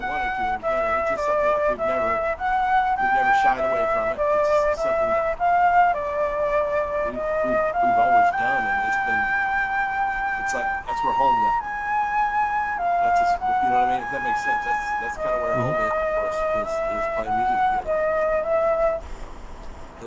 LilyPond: \new Staff \with { instrumentName = "flute" } { \time 4/4 \tempo 4 = 101 fis''4 e''4 d''4 e''4 | fis''4 g''4 e''4 d''4 | e''4 f''4 d''2 | dis''4 f''4 g''2~ |
g''2~ g''16 ais''4~ ais''16 gis''8~ | gis''4. f''4 fis''4 gis''8~ | gis''4. dis''2~ dis''8 | e''4 fis''4 dis''4 e''4 | }